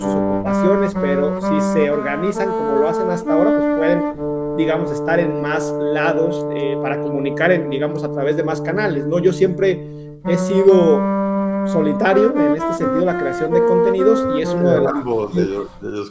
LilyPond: \new Staff \with { instrumentName = "bassoon" } { \time 4/4 \tempo 4 = 129 g,4 g4 fis4 g4 | gis4 a2 d'4~ | d'4 d2.~ | d1~ |
d1~ | d2 fis4 g4~ | g2 c'8 d'8 e'8 c'8 | f'4 ais4 c'4 f4 | }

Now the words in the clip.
sus ocupaciones, pero si se organizan como lo hacen hasta ahora, pues pueden, digamos, estar en más lados eh, para comunicar, en, digamos, a través de más canales, ¿no? Yo siempre he sido solitario en este sentido la creación de contenidos y es uno de, los, de, los,